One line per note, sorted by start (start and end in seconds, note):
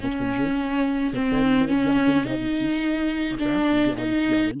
0.00 1.13 C#4
1.14 1.68 C4
1.68 2.24 C#4
2.24 3.38 D#4
3.39 3.95 D4
3.97 4.51 D#4